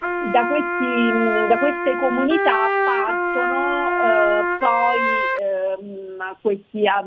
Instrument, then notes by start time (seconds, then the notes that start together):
trumpet
0.02 F4
2.30 G4
3.07 F4
4.60 C5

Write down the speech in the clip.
da questi, da queste comunità partono eh, poi ehm, questi